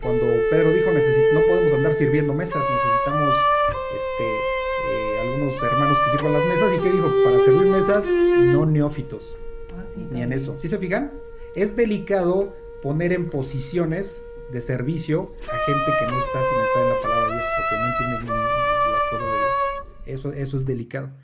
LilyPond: \new Staff \with { instrumentName = "viola" } { \time 4/4 \tempo 4 = 97 a'1 | cis''4 d''4 c''2~ | c''4 d''4 b'4 g'4~ | g'4 f'4 ais'2~ |
ais'1~ | ais'1~ | ais'4 dis''4 cis''16 c''4~ c''16 d''8 | e''4. d''4. cis''4 | }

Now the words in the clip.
cuando Pedro dijo, no podemos andar sirviendo mesas, necesitamos este, eh, algunos hermanos que sirvan las mesas. ¿Y qué dijo? Para servir mesas, no neófitos. Ah, ni en eso. ¿Sí se fijan? Es delicado poner en posiciones de servicio a gente que no está cimentada en la palabra de Dios o que no entiende las cosas de Dios. Eso, eso es delicado,